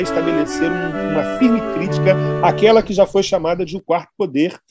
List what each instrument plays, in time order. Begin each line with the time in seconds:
0.00 double bass C#4, cello E4, clarinet A4 E5
0.22 clarinet G4
0.43 cello D4, double bass D4, clarinet F#4 F#5
0.91 double bass G3, clarinet B4 E5
1.40 double bass A3, cello C#4, clarinet A4
1.64 clarinet G4
1.84 double bass D3, cello A3, clarinet F#4 D5